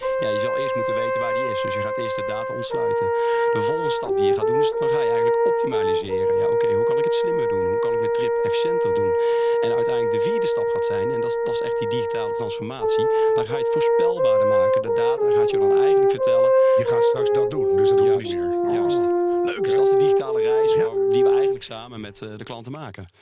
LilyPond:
\new Staff \with { instrumentName = "horn" } { \time 4/4 \tempo 4 = 89 c''1 | ais'2 g'8 a'8 ais'4~ | ais'8 a'8 ais'2.~ | ais'1~ |
ais'2. a'4 | ais'4 c''4 ais'8 gis'8 g'4 | c''4 ais'8 gis'8 g'4 f'4~ | f'4 g'4 a'4 g'4 | }